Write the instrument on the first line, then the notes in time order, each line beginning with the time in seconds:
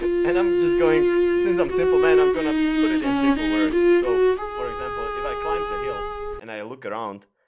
viola
0.00 F4
1.69 F#4
2.34 D#4
3.02 C#4
3.36 D#4
3.72 F4
4.03 F#4
4.37 G#4